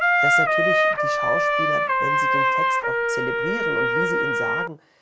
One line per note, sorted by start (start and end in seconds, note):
0.00 0.46 F5
0.46 0.93 D#5
0.96 1.87 D5
1.87 2.81 C5
2.82 4.67 A#4